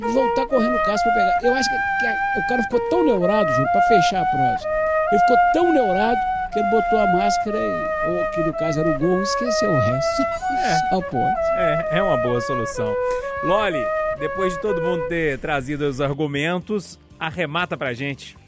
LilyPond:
\new Staff \with { instrumentName = "flute" } { \time 4/4 \tempo 4 = 127 ais'4 dis''4 f''4 g''4~ | g''4.~ g''16 ais'4 dis''4 f''16~ | f''8. fis''4 dis''4 f''4 fis''16~ | fis''4.~ fis''16 f''2 dis''16~ |
dis''2 e''8 dis''8 cis''4 | dis''4 e''4 fis''4~ fis''16 cis''16 fis''8 | e''4 dis''4 cis''4 b'4 | cis''4 dis''4 cis''4 b'4 | }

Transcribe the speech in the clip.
que voltar correndo o carro pra pegar. Eu acho que, que a- o cara ficou tão neurado, Júnior, pra fechar a prosa. Ele ficou tão neurado que ele botou a máscara, e, ou que no caso era o gorro, e esqueceu o resto. Só pode. É, é uma boa solução. Loli, depois de todo mundo ter trazido os argumentos, arremata pra gente.